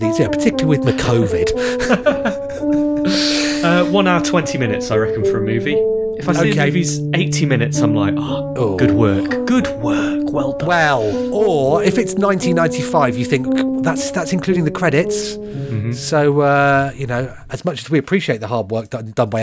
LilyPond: \new Staff \with { instrumentName = "tuba" } { \time 4/4 \tempo 4 = 116 e'8 d'8 c'4 b8 a8 b4 | cis'4 d'2.~ | d'8 cis'8 b8 a8 g4 a4 | d2. d'4 |
cis'4 d'4 b8 cis'8 d'4 | cis'4. b8 ais8 gis8 fis4 | b2 c'4 cis'4 | fis4 gis4 cis2 | }